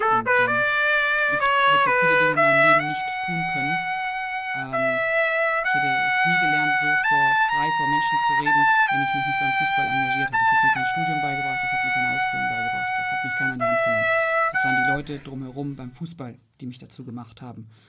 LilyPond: \new Staff \with { instrumentName = "trumpet" } { \time 4/4 \tempo 4 = 128 a'8 b'8 d''2 cis''4 | b'4 e''4 fis''2~ | fis''2 e''2 | fis''2. a''4 |
ais''2 a''4 g''4~ | g''2 a''4 fis''4~ | fis''1~ | fis''4 e''2 fis''4 | }